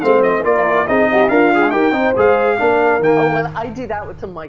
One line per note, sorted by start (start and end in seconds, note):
0.00 0.45 A3
0.00 0.44 C4
0.00 0.43 C5
0.00 0.21 F5
0.22 0.43 D#5
0.43 0.87 A#3
0.43 0.86 F4
0.43 0.86 A#4
0.43 0.87 D5
0.86 1.29 C4
0.86 1.29 D#4
0.86 1.08 G#4
0.86 1.28 D#5
1.11 1.31 G4
1.28 1.71 D4
1.28 1.72 F4
1.28 1.51 A#4
1.28 1.70 F5
1.54 1.72 G#4
1.70 1.91 D#4
1.70 1.92 G4
1.70 1.93 A#4
1.70 2.13 G5
1.91 2.13 C4
1.91 2.13 D#4
1.91 2.58 C5
2.16 2.59 G#3
2.16 2.58 G#4
2.16 3.02 F5
2.58 2.99 A#3
2.58 3.01 D4
2.58 3.44 A#4
2.99 3.42 D#3
2.99 3.44 A#3
2.99 3.45 G5